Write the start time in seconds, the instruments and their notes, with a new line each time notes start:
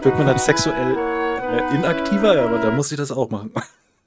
0.00 bassoon D#4, clarinet F#4, oboe B4, flute F#5
0.46 clarinet E4, bassoon E4, flute G#5
0.93 bassoon A#3, oboe C#5, flute F#5
1.39 bassoon B3, clarinet D#4, oboe B4
1.85 bassoon C#4, clarinet E4, flute E5
2.14 clarinet D#4
2.36 clarinet E4, oboe A#4